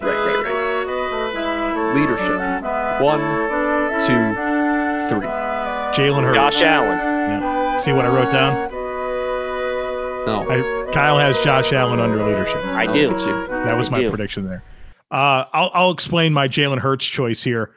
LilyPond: <<
  \new Staff \with { instrumentName = "flute" } { \time 4/4 \tempo 4 = 138 e''2 dis''4 e''4 | cis''4 d''8 fis''8 e''4 cis''4 | d''4 e''4 fis''2 | e''4 d''4 cis''4 fis''4~ |
fis''4 g''4 fis''2 | dis''1 | cis''4 dis''2 b'4 | dis''4 cis''8 b'8 cis''4 b'4 | }
  \new Staff \with { instrumentName = "oboe" } { \time 4/4 b'4 cis''4 b'2 | a'2 b'4 a'4~ | a'1 | b'2 a'2~ |
a'4 b'4 cis''2 | b'1 | cis''4 b'2 dis'4 | b'2 ais'4 fis'4 | }
  \new Staff \with { instrumentName = "clarinet" } { \time 4/4 gis'4 fis'2 e'4~ | e'4 d'8 cis'8 b4 e'4 | d'4 e'4 d'2 | b2 e'4 d'4~ |
d'2 cis'2 | fis'1~ | fis'2. gis'4~ | gis'4 cis'8 dis'8 e'4 dis'4 | }
  \new Staff \with { instrumentName = "bassoon" } { \time 4/4 gis4 ais4 b8 a8 gis4 | a8 gis8 fis4 gis4 a4 | b4 cis'4 d'2 | gis2 a4 d4 |
d'4 b4 ais2 | b1 | ais4 b4 ais4 gis8 fis8 | e4 fis2 b,4 | }
>>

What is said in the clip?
Right. Right. Right. Leadership. One, two, three. Jalen Hurts. Josh Allen. Yeah. See what I wrote down. No. I Kyle has Josh Allen under leadership. I oh, do. That was I my do. prediction there. Uh, I'll I'll explain my Jalen Hurts choice here.